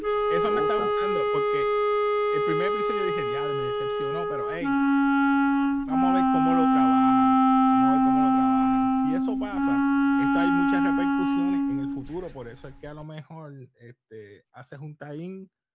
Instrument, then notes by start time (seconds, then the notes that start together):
clarinet
0.00 G#4
4.60 C#4
5.86 C4
9.50 C#4